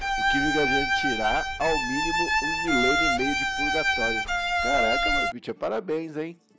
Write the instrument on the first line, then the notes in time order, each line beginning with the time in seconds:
violin
0.00 G5
1.60 A5
2.67 F5
3.18 G5
4.27 F5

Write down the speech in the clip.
o que me garantirá ao mínimo um milênio e meio de purgatório. Caraca, Barbicha, parabéns, hein?